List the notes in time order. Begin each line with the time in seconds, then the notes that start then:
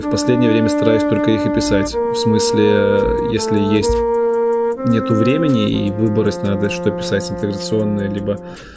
0.00 D4
1.91 A#3
3.35 A3
3.80 A#3
4.75 C4
5.71 F3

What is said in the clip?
В последнее время стараюсь только их и писать. В смысле, если есть нету времени и выбрать надо, что писать интеграционные, либо